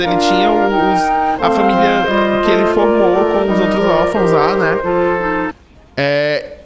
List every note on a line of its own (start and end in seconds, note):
0.00 0.70 D4
0.00 0.69 F4
0.00 1.37 A#4
0.00 0.69 F5
0.69 1.38 D#4
0.69 1.38 G5
1.37 1.71 A3
1.37 2.07 C4
1.37 2.75 C5
1.37 2.05 F5
1.71 2.05 F3
2.05 2.42 G3
2.05 3.43 F4
2.05 2.74 D#5
2.42 2.77 A3
2.75 3.11 A#3
2.75 4.83 A#4
2.75 3.44 D5
3.11 3.46 A3
3.43 3.78 G3
3.43 3.77 D#4
3.43 3.78 D#5
3.78 4.12 F3
3.78 4.12 F4
3.78 4.12 D5
4.12 4.83 D#3
4.12 4.81 G4
4.12 5.51 C5
4.82 5.51 F3
4.82 5.17 F4
4.82 5.51 A4
5.18 5.51 D#4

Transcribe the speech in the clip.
ele tinha os, a família que ele formou com os outros órfãos lá, né? É,